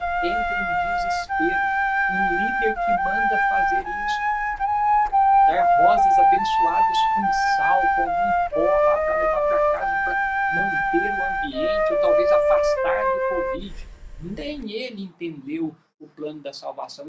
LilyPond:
\new Staff \with { instrumentName = "flute" } { \time 4/4 \tempo 4 = 141 f''2. g''4~ | g''2~ g''8 f''8 g''4~ | g''4 gis''4.~ gis''16 g''16 gis''4 | g''4 f''4 g''4 a''4~ |
a''4 g''2 f''4 | d''4 dis''4 d''4 g''4~ | g''2. dis''4 | d''2 c''2 | }